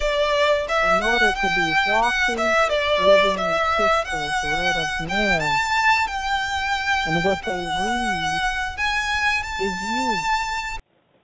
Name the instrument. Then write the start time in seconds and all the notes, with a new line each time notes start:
violin
0.00 D5
0.68 E5
1.01 F#5
1.35 G5
2.02 F#5
2.37 E5
2.69 D5
3.37 E5
4.04 F#5
5.08 G5
5.39 A5
6.07 G5
7.42 F#5
8.77 G#5
9.42 A5